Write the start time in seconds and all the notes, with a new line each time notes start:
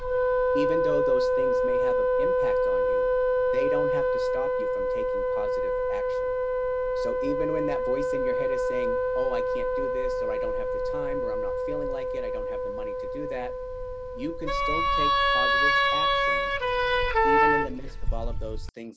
0.00 B4
14.46 C#5
16.60 B4
17.14 A4